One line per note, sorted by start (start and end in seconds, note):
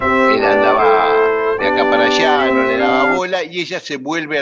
0.00 0.38 C4
0.00 0.39 C4
0.00 0.81 G4
0.00 0.40 E5
0.38 0.79 B3
0.38 0.78 D4
0.38 0.78 D5
0.78 1.59 A3
0.78 1.58 E4
0.78 1.60 A4
0.78 1.58 C5
1.58 2.39 B3
1.58 2.40 D4
1.58 3.19 G4
1.58 2.38 D5
2.38 3.19 C4
2.38 2.78 C4
2.38 2.78 E5
2.78 3.18 D4
2.78 3.18 F5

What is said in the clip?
él andaba de acá para allá, no le daba bola, y ella se vuelve a